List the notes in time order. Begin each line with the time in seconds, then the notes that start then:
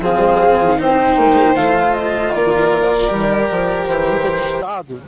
0.00 F3 C4 G#4 F5
0.78 C4 D#4 C5 G5
1.15 A#3
1.55 A3 F4 F5
1.93 D#5
2.32 A#3 A#4 D5
3.08 G3 G4
3.50 F3
3.86 E3 C5